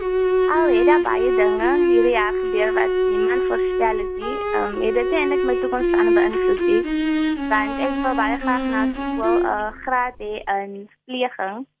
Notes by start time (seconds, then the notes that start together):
0.00 F#4
0.52 F4
1.06 F#4
1.60 F4
2.12 F#4
4.21 G#4
4.72 F#4
5.79 F4
6.30 F#4
6.59 F4
6.84 D#4
7.36 C#4
8.40 C4
8.95 C#4
9.23 F4